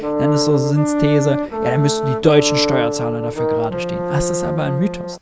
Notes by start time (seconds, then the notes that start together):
0.00 D3
0.74 D4
1.51 A3
2.21 D3
3.34 D#3
3.69 F3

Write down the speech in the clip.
dann ist so Sins These, ja, dann müssten die deutschen Steuerzahler dafür gerade stehen. Das ist aber ein Mythos.